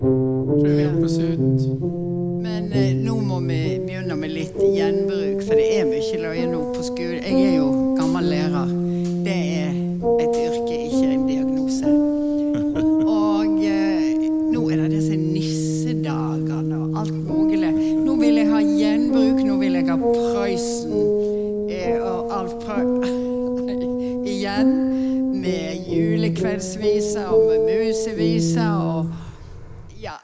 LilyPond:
\new Staff \with { instrumentName = "tuba" } { \time 4/4 \tempo 4 = 66 c8 d8 e8 c8 f4 c4 | fis4 g4 a4 b4 | c'4 f2 ais4 | c'4 d'4 dis'2 |
dis2. dis'4 | d'4 c'4 ais4 gis4 | ais4 b2 c'4 | fis8 e8 fis8 gis8 a4 e4 | }